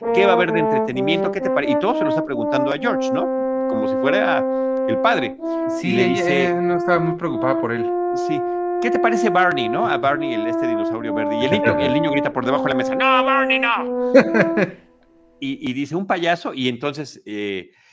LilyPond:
\new Staff \with { instrumentName = "horn" } { \time 4/4 \tempo 4 = 131 ais4 a4 g4 c'8 d'8 | dis'4 d'4 c'2~ | c'2.~ c'8. e'16~ | e'8. f'2. e'16~ |
e'8. f'2.~ f'16~ | f'2 e'2 | d'2. c'4~ | c'2 b4 e'4 | }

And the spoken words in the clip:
¿Qué va a haber de entretenimiento? ¿Qué te parece? Y todo se lo está preguntando a George, ¿no? Como si fuera el padre. Sí, ella no estaba muy preocupada por él. Sí. ¿Qué te parece Barney, no? A Barney, el, este dinosaurio verde. Y el niño, el niño grita por debajo de la mesa, no, Barney, no. y, dice, un payaso, y entonces eh,